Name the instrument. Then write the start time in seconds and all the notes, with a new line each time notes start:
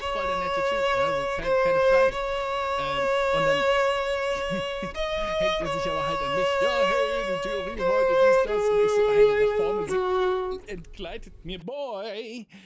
violin
0.00 C#5
1.43 C5
2.11 C#5
4.94 D#5
5.64 C#5
7.78 C5
8.46 G#4
9.88 F#4